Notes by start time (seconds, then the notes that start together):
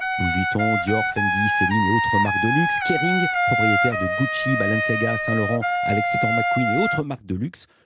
0.00 F#5
0.58 F5
0.86 F#5
1.15 G#5
1.70 A#5
2.26 G#5
2.81 F#5
3.34 F5
3.91 D#5
5.61 F5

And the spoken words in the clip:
Louis Vuitton, Dior, Fendi, Céline et autres marques de luxe, Kering, propriétaire de Gucci, Balenciaga, Saint-Laurent, Alexander McQueen et autres marques de luxe.